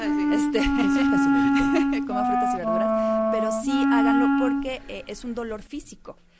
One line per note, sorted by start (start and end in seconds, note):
0.00 0.52 D4
0.52 2.06 C#4
2.06 2.58 B3
2.60 3.63 A3
3.63 4.66 C#4